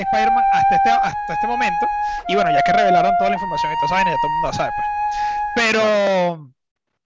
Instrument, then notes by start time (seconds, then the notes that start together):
flute
0.00 G5
1.08 G#5
2.24 F5
3.34 A#5
4.50 G#5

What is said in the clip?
Spider-Man hasta este, hasta este momento. Y bueno, ya que revelaron toda la información y toda esa vaina, ya todo el mundo la sabe, pues. Pero,